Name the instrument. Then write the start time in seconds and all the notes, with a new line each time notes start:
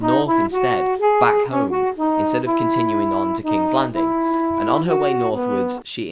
saxophone
0.01 D#4
0.25 E4
0.50 F#4
0.98 G#4
1.47 C#4
1.69 F#4
1.95 D#4
2.43 E4
3.41 D#4
3.90 E4
4.85 F#4
5.31 B3